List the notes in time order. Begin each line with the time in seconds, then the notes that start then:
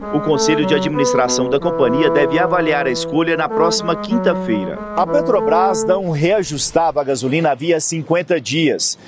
0.00 G#3
0.32 A3
0.60 F#3
0.92 B3
1.23 B2
1.59 E3
3.47 A3
3.76 G#3
4.08 F#3
4.73 G#3
5.04 E3
5.35 A3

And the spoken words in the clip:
O Conselho de Administração da companhia deve avaliar a escolha na próxima quinta-feira. A Petrobras não reajustava a gasolina havia 50 dias.